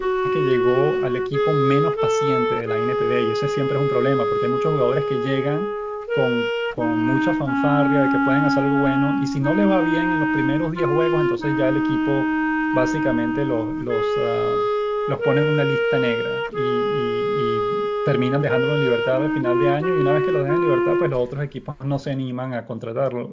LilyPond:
\new Staff \with { instrumentName = "clarinet" } { \time 4/4 \tempo 4 = 91 fis'2 gis'4 a'4 | gis'1~ | gis'4~ gis'16 ais'4 dis'4 cis'8.~ | cis'2~ cis'16 dis'4.~ dis'16~ |
dis'16 f'4 dis'2~ dis'8.~ | dis'4 gis'2 ais'4~ | ais'4 gis'2. | ais'4 dis'8 f'8 fis'4 f'4 | }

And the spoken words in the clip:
es que llegó al equipo menos paciente de la NPB y ese siempre es un problema porque hay muchos jugadores que llegan con, mucha fanfarria de que pueden hacer algo bueno y si no le va bien en los primeros 10 juegos, entonces ya el equipo básicamente los, los, ah, los ponen en una lista negra y, terminan dejándolo en libertad al final de año y una vez que lo dejan en libertad, pues los otros equipos no se animan a contratarlo.